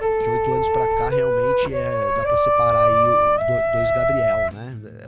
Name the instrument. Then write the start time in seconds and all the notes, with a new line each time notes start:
flute
0.00 A4
1.10 B4
1.71 C#5
2.25 D5
3.37 E5